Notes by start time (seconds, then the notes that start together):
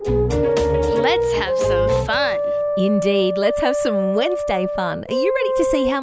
0.00 G#4
0.28 A#4
1.45 C5
2.09 D5
5.07 C5